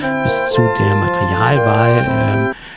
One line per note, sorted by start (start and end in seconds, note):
0.00 0.26 C4
0.00 0.51 E4
0.00 0.77 C5
0.00 0.52 G5
0.26 0.50 A#3
0.50 0.75 A3
0.50 2.05 F4
0.50 1.54 A5
0.77 1.01 G3
0.77 1.03 A#4
1.01 1.51 F3
1.01 1.28 C5
1.29 1.54 A4
1.53 2.04 A#3
1.53 2.04 D5
1.53 2.53 G5
2.04 2.53 C4
2.04 2.53 E4
2.04 2.29 C5
2.29 2.53 G4